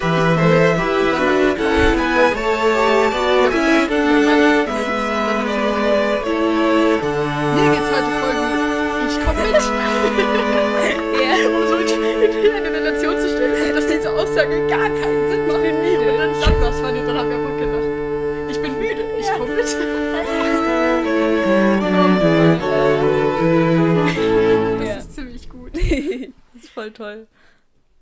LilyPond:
<<
  \new Staff \with { instrumentName = "violin" } { \time 4/4 \tempo 4 = 77 e''2 fis''8 gis''8 a''4~ | a''8 gis''8 fis''4 e''4 d''4 | cis''4 fis''2. | e''4 d''4 cis''2 |
fis''1~ | fis''1~ | fis''2 e''4 cis''4 | d''4 cis''8 b'4. a'4 | }
  \new Staff \with { instrumentName = "violin" } { \time 4/4 b'8 c''8 b'4 a'8 b'8 cis''4 | d''8 e''8 a'4 b'2 | a'1 | b'2 a'2~ |
a'1~ | a'1~ | a'1~ | a'8 gis'8 a'4. gis'8 e'4 | }
  \new Staff \with { instrumentName = "viola" } { \time 4/4 g'8 a'8 g'8 fis'8 e'4 a'8 g'8 | fis'8 e'8 d'4 b2 | e'4 d'2. | b2 e'2 |
d'1~ | d'1~ | d'2 e'2 | d'8 e'8 fis'4 e'8. d'16 cis'4 | }
  \new Staff \with { instrumentName = "cello" } { \time 4/4 e4 e'8 d'8 cis'8 b8 a4 | b8 cis'8 d'4 gis2 | a4 d4 d'2 | gis2 a2 |
d'2 d2~ | d1~ | d4 d'4 cis'8 b8 a8 g8 | fis8 e8 d4 e4 a,4 | }
>>